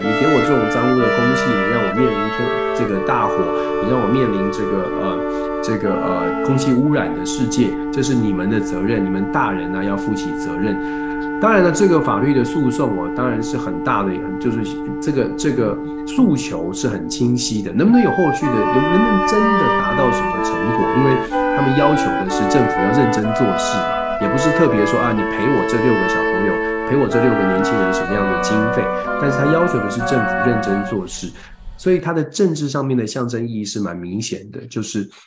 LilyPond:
<<
  \new Staff \with { instrumentName = "flute" } { \time 4/4 \tempo 4 = 62 f''4 e''2 d''4~ | d''2 e''4 fis''4~ | fis''1~ | fis''1~ |
fis''2~ fis''8 g''8 a''4 | ais''8 a''4. g''4 fis''4 | e''4. d''8 cis''2 | e''4 d''2 cis''4 | }
  \new Staff \with { instrumentName = "oboe" } { \time 4/4 e''8 d''4. cis''4 a'4~ | a'1~ | a'1~ | a'1~ |
a'2. d''4~ | d''4. cis''8 b'4 a'4 | b'4 a'8 gis'8 a'2 | g'8 fis'4. f'4 fis'4 | }
  \new Staff \with { instrumentName = "clarinet" } { \time 4/4 a'4 ais'4 a'8 g'8 fis'4~ | fis'2 cis'4 d'4~ | d'1~ | d'1~ |
d'2. fis'4 | g'8 fis'8 e'4 d'8 e'8 fis'8 d'8 | b4 e'2. | cis'4 fis4 gis4 ais4 | }
  \new Staff \with { instrumentName = "bassoon" } { \time 4/4 d'4 g4 a4 d4~ | d4 d'4 a4 d4~ | d1~ | d1~ |
d2. d'4 | g4 a4 b8 cis'8 d'8 b8 | gis4 e4 a2 | ais4 b4 b,4 fis4 | }
>>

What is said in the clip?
你给我这种脏污的空气，你让我面临天这个大火，你让我面临这个呃这个呃空气污染的世界，这是你们的责任，你们大人呢、要负起责任。当然了，这个法律的诉讼哦，当然是很大的，就是这个这个诉求是很清晰的。能不能有后续的，能能不能真的达到什么成果？因为他们要求的是政府要认真做事嘛，也不是特别说啊，你赔我这六个小朋友，赔我这六个年轻人什么样的经费，但是他要求的是政府认真做事，所以他的政治上面的象征意义是蛮明显的，就是